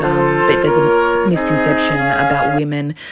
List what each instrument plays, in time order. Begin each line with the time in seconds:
0.00 bassoon F3, clarinet F4, oboe A4, flute C5
0.64 bassoon A#3, oboe A#4, flute C#5
1.31 bassoon C4, clarinet D#4, oboe G#4, flute D#5
1.94 clarinet C#4, bassoon C#4, flute F5